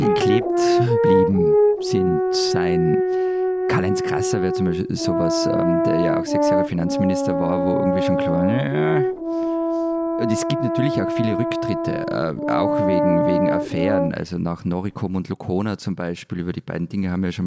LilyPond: \new Staff \with { instrumentName = "horn" } { \time 4/4 \tempo 4 = 136 gis'8 fis'8 f'4 ais'4 gis'4 | fis'1~ | fis'2.~ fis'16 e'8.~ | e'2~ e'16 d'4 cis'8.~ |
cis'2.~ cis'8. fis'16~ | fis'8. e'2.~ e'16~ | e'1 | d'2. cis'4 | }